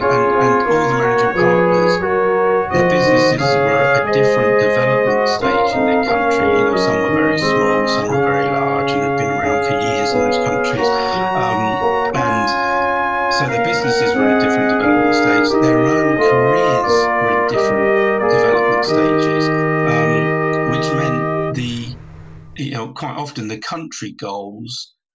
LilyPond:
<<
  \new Staff \with { instrumentName = "trumpet" } { \time 4/4 \tempo 4 = 89 cis''1 | dis''4 f''4 dis''2 | f''2 dis''2 | f''1 |
ais''2 gis''2 | f''8 fis''4. f''4 dis''4~ | dis''4 d''4 dis''4 d''4 | dis''1 | }
  \new Staff \with { instrumentName = "horn" } { \time 4/4 gis'4 ais'4 b'4 ais'4 | c''4 cis''4 c''2 | ais'8 a'8 ais'2 gis'4~ | gis'2 cis''2~ |
cis''1~ | cis''4 dis''4 ais'2 | c''4 ais'2.~ | ais'1 | }
  \new Staff \with { instrumentName = "trombone" } { \time 4/4 f'4. fis'8 gis'4 fis'4~ | fis'4 gis'2~ gis'8 fis'8 | f'8 dis'8 cis'2 c'4 | cis'2 gis'2 |
fis'2 f'2 | ais'4 gis'2 g'4 | f'2 g'4 gis'8 f'8 | g'1 | }
  \new Staff \with { instrumentName = "tuba" } { \time 4/4 cis'8 c'8 ais4 f4 fis4 | f8 dis8 cis4 gis2 | cis'8 c'8 ais8 gis8 fis8 dis8 gis4 | cis2 cis'4 b4 |
ais8 fis4 ais8 cis'2 | ais4 c'4 d'4 dis'4 | a4 ais4 g4 ais4 | dis1 | }
>>